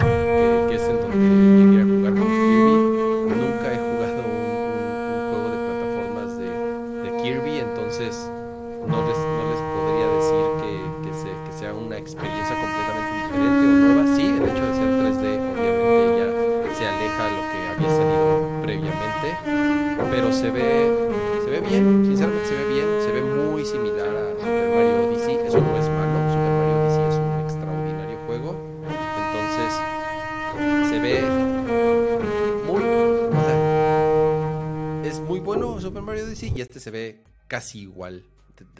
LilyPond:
\new Staff \with { instrumentName = "double bass" } { \time 4/4 \tempo 4 = 54 ais4 g4 a4 ais4~ | ais1 | dis2. dis'4 | cis'4 c'4 ais4 dis'4 |
dis4 dis'8 d'8 c'8 ais8 gis8 g8 | gis2 ais4 dis4~ | dis2 dis'4. d'8 | c'8 ais8 gis8 ais8 dis2 | }